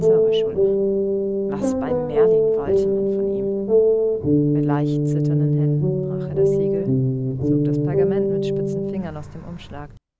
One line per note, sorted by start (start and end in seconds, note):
0.00 0.53 A3
0.54 1.60 G3
1.61 1.87 C4
1.87 2.12 B3
2.12 2.65 A3
2.66 3.67 G3
3.67 4.20 A3
4.23 5.81 D3
5.81 6.33 F#3
6.35 6.86 G3
6.86 7.39 C3
7.40 7.92 D3
7.92 8.97 G3